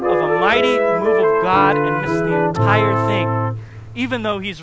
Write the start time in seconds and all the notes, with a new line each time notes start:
0.00 F4 G#4 B4 D5
0.26 A4
0.51 G#3 E4 B4 E5
1.00 A3 A4 D5
1.22 C5
1.51 D3 F4 B4
2.04 E3 E4 G#4
2.29 D4
2.54 A2 C4 E4 A4